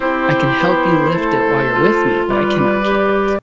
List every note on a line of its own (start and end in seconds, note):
0.00 0.54 C4
0.00 1.68 E4
0.00 1.11 G4
0.00 2.25 C5
0.57 1.14 B3
1.12 2.27 A3
1.12 2.26 A4
1.71 2.82 F4
2.27 3.39 G3
2.27 3.39 B4
2.27 3.39 D5
2.82 3.39 G4